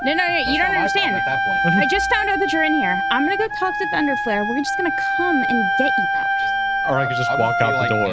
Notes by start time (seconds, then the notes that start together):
0.00 G5
3.49 G#5
4.64 G5
6.93 F5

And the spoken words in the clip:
No, no, no, That's you don't understand. At that point, I just found out that you're in here. I'm gonna go talk to Thunderflare. We're just gonna come and get you out. Or I could just I'll walk be, out like, the door.